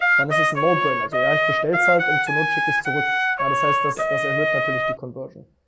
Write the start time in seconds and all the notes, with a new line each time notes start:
0.00 F5
0.30 D#5
0.54 C#5
1.11 D#5
1.72 F5
1.99 F#5
2.26 G#5
2.84 F#5
3.37 C#5
3.98 D#5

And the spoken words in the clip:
dann ist es ein No-Brainer. Also ja, ich bestell's halt und zur Not schicke es zurück. Ja, das heißt, das, ja. das erhöht natürlich die Conversion.